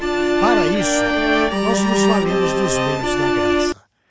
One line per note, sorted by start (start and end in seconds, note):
0.00 0.75 D4
0.00 0.75 F4
0.00 2.25 D5
0.00 0.75 A5
0.76 1.14 A#3
0.76 1.50 D4
0.76 1.50 G5
1.14 1.51 A3
1.50 2.22 G3
1.50 3.00 G4
1.50 2.25 A#5
2.22 2.97 C4
2.22 3.01 D#5
2.22 3.72 A5
3.02 3.72 D4
3.02 3.72 F4
3.02 3.72 D5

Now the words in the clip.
Para isso, nós nos valemos dos meios da graça,